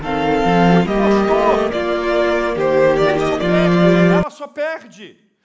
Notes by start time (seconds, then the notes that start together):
0.00 D#3 C4 A4 F5
0.45 F3
0.86 G3 A#3 G4 D#5
1.29 A3
1.71 A#3 F4 D5
2.55 D#3 G4 C5
2.96 D5
3.19 D#5
3.39 F3 F4 D5
3.82 G3